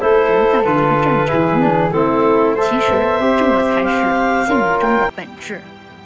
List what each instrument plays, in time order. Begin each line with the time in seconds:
0.00 tuba A3, trombone E4, flute A4, clarinet C5
0.63 tuba D3, trombone F4, clarinet B4
1.27 tuba E3, trombone E4, flute G#4
1.59 trombone D4
1.91 tuba A3, trombone C4, flute E4, clarinet A4
2.55 trombone A4, flute C5, clarinet E5
2.87 tuba B3
3.20 tuba C4, trombone G4
3.83 clarinet F5
4.47 tuba C#4, trombone F4, flute A#4
4.79 clarinet G5